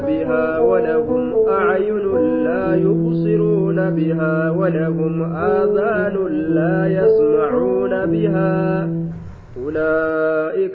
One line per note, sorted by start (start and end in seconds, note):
0.00 0.25 C#4
0.25 0.51 B3
0.57 1.07 A#3
1.07 1.31 B3
1.31 1.56 A3
1.56 2.08 G#3
2.11 2.62 B3
2.62 5.39 E3
5.40 5.92 G#3
5.94 6.45 F#3
6.45 6.98 E3
7.00 7.49 A3
7.49 8.01 B3
8.02 9.07 E3